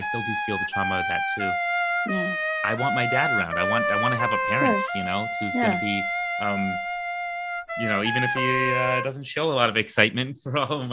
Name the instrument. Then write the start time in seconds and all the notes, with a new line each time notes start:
trumpet
0.00 G#5
0.71 G5
1.38 F5
2.07 D#5
2.77 F5
3.49 D5
4.19 C5
4.87 F5
7.67 E5
8.04 G#5
8.36 C5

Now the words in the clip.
still do feel the trauma of that too Yeah. i want my dad around i want i want to have a parent you know who's Yeah. going to be um you know even if he uh, doesn't show a lot of excitement for all of